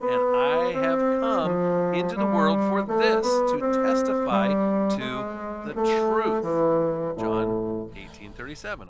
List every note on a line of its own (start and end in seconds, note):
0.00 0.71 B3
0.73 1.43 C4
1.43 2.14 F3
2.15 2.86 G3
2.87 3.21 A3
3.21 3.57 B3
3.59 4.30 C4
4.30 4.98 G3
4.98 5.70 G#3
5.75 6.42 A3
6.42 7.13 E3
7.15 7.87 A2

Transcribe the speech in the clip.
and I have come into the world for this to testify to the truth. John 18:37